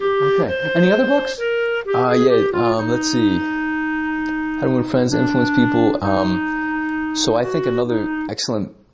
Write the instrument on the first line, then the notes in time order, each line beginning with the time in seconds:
clarinet
0.00 G4
0.46 C5
1.37 A#4
1.85 G4
2.07 G#4
2.29 G4
2.52 F4
2.76 D#4
5.08 D4
6.00 D#4
7.40 F#4
7.85 D#4